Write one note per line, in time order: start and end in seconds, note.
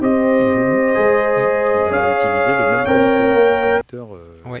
0.00 0.95 C4
0.00 0.94 G4
0.00 1.90 C5
0.00 1.92 D#5
0.94 1.90 G#3
0.94 2.85 G#4
1.90 2.86 C#4
1.90 3.80 C#5
1.90 2.85 F5
2.85 3.33 C4
2.85 3.81 A#4
2.85 3.80 G5
3.33 3.81 A#3